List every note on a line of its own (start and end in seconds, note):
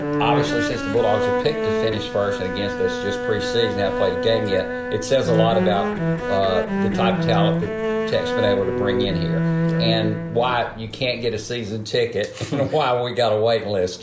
0.00 0.48 D3
0.48 0.71 D4
0.74 0.97 C#4
0.97 1.44 B3
1.44 1.92 A3
1.94 5.25 B3
5.25 5.49 E3
5.50 5.73 F#3
5.73 5.97 G#3
5.98 6.19 E3
6.19 6.43 B3
6.45 6.68 A3
6.68 6.91 G3
6.93 7.14 F#3
7.14 7.62 E3
7.65 8.12 A3
8.12 8.60 B3
8.60 9.07 B2
9.07 10.50 E3